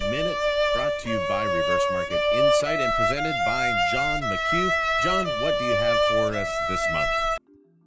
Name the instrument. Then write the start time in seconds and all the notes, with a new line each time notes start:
violin
0.00 D5
1.05 C#5
2.10 D5
2.65 E5
3.16 F5
4.21 E5
5.24 D5
6.33 E5